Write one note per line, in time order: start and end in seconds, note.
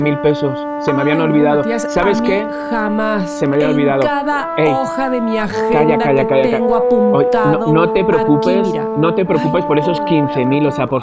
0.00 4.35 D4
4.38 5.47 E4
5.48 6.55 A3
6.55 7.63 B3
7.63 9.24 A3
9.24 10.88 D4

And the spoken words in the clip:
mil pesos. Se me habían olvidado. Matías, ¿Sabes a mí qué? Jamás. Se me había en olvidado. cada Ey, hoja de mi agenda Calla, calla, que calla. calla. tengo apuntado. no, no te preocupes, aquí, no te preocupes Ay, por ¿cómo esos no me voy a 15 mil, o sea, por